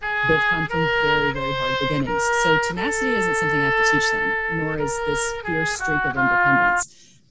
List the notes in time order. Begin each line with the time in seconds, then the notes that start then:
0.01 G#4
0.69 A#4
1.34 C5
2.05 A#4
2.76 A4
4.78 A#4
5.43 G#4
5.79 F#4
6.15 F4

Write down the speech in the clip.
They've come from very, very hard beginnings. So tenacity isn't something I have to teach them, nor is this fierce streak of independence.